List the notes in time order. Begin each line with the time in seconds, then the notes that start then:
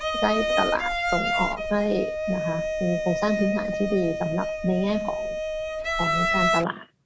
0.00 D#5
0.79 F5
1.56 D#5
5.84 E5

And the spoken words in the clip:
ใกล้ตลาดส่งออกใกล้นะคะ มีโครงสร้างพื้นฐานที่ดีสำหรับในแง่ของของการตลาด